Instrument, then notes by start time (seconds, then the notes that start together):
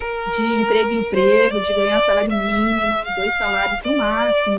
violin
0.00 A#4
1.13 C5
1.50 D5
2.30 E5
3.04 F5
3.84 D5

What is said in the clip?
de emprego em emprego, de ganhar salário mínimo, dois salários no máximo.